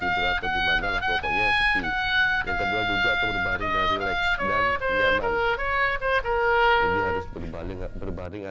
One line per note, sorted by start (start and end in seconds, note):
0.00 0.41 F5
0.42 0.81 F#5
0.81 1.01 F5
1.01 1.21 F#5
1.22 1.82 G#5
1.82 2.44 F#5
2.46 3.58 F5
3.60 3.99 D#5
3.99 4.37 F5
4.37 4.78 C#5
4.80 5.21 C5
5.21 5.57 A#4
5.57 5.98 C#5
6.00 6.21 C5
6.24 7.26 A#4